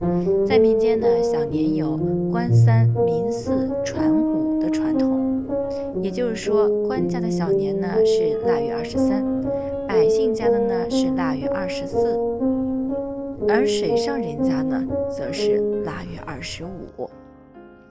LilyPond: \new Staff \with { instrumentName = "tuba" } { \time 4/4 \tempo 4 = 121 f8 g8 a4 ais4 dis4 | f4 ais,4 ais4 c'8 cis'8 | dis'2 c'4 cis'4 | fis4 gis4 f4 g4 |
a4 ais4 c'4 cis'4 | a4 ais4 c'4 cis'4 | ais4 c'4 cis'4 gis4 | ais4 c'4 cis'4 gis4 | }